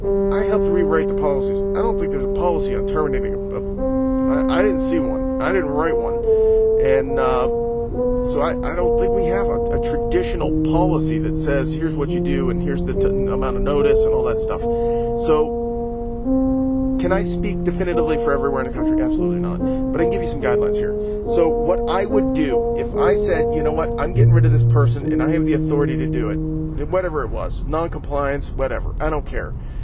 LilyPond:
\new Staff \with { instrumentName = "tuba" } { \time 4/4 \tempo 4 = 72 g1~ | g8 c'2~ c'8 ais8 a8~ | a8 ais4 b4 ais4.~ | ais8 dis2 f4 g8~ |
g8 a4 ais2 c'8~ | c'8 f4 ais4 dis'8 f8 c'8 | ais8 gis4 ais4 c'8 ais8 gis8 | ais4 ais,4 dis2 | }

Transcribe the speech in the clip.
I helped rewrite the policies. I don't think there's a policy on terminating a, a I, I didn't see one. I didn't write one, and uh, so I, I don't think we have a, a, traditional policy that says here's what you do and here's the t- amount of notice and all that stuff. So can I speak definitively for everywhere in the country? Absolutely not. But I can give you some guidelines here. So, what I would do if I said, you know what, I'm getting rid of this person and I have the authority to do it, whatever it was, non compliance, whatever, I don't care.